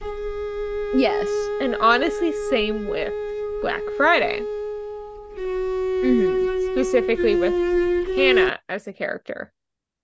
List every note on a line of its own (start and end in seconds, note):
0.01 5.36 G#4
5.36 7.16 F#4
7.16 8.05 F4
8.06 8.49 F#4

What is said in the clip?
Yes. And honestly, same with Black Friday, Mm-hmm. specifically with Hannah as a character.